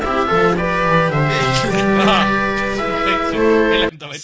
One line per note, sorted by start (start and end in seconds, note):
0.00 0.30 C4
0.00 0.26 E4
0.00 0.28 G4
0.00 0.56 E5
0.26 0.86 F3
0.26 0.53 F4
0.26 0.55 A4
0.56 2.79 G4
0.56 1.12 B4
0.56 1.10 D5
0.86 1.10 E3
1.10 1.37 D3
1.10 1.68 C5
1.10 1.66 E5
1.37 1.65 C3
1.69 2.77 G3
1.69 3.35 B4
1.69 2.77 D5
2.77 3.32 G#3
2.77 3.89 E4
2.77 3.32 E5
3.33 3.89 A3
3.33 3.89 A4
3.33 3.89 C5